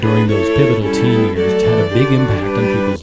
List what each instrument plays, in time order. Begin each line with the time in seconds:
0.00 cello B3, viola D4, violin G#4 B4
0.27 cello A3, viola E4, violin A4 C#5
0.80 cello G3, viola C#4, violin E4 A4
1.12 viola B3
1.33 cello F#3, viola A3, violin A4 D5
1.64 cello E3
1.89 cello D3, viola D4, violin G4
2.16 violin F#4
2.39 cello G3, violin G4 B4